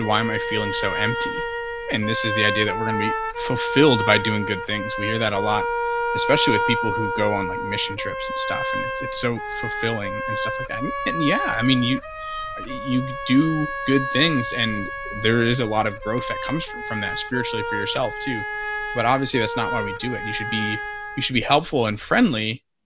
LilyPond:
\new Staff \with { instrumentName = "oboe" } { \time 4/4 \tempo 4 = 90 ais'2. c''4 | a'4 ais'2 c''4 | ais'1 | c''2 gis'4 c''4 |
cis''2 dis''4 cis''4~ | cis''1 | c''4 gis'4 ais'4 gis'4~ | gis'4 ais'4 gis'2 | }